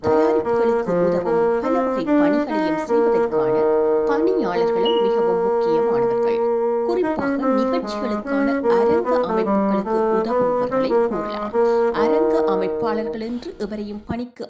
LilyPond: \new Staff \with { instrumentName = "bassoon" } { \time 4/4 \tempo 4 = 146 dis4 ais4 f4 ais4 | c'4 d'4 dis'4 ais4 | dis2. ais4~ | ais1~ |
ais4 dis'8 cis'8 c'4 gis4 | cis'4 ais4 b8 a8 g4 | a4 b4 c'8 ais8 gis4 | ais4 dis2. | }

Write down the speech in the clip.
தயாரிப்புகளுக்கு உதவும் பல வகை பணிகளையும் செய்வதற்கான பணியாளர்களும் மிகவும் முக்கியமானவர்கள். குறிப்பாக நிகழ்ச்சிகளுக்கான அரங்க அமைப்புகளுக்கு உதவுபவர்களை கூறலாம். அரங்க அமைப்பாளர்கள் என்று எவரையும் பணிக்கு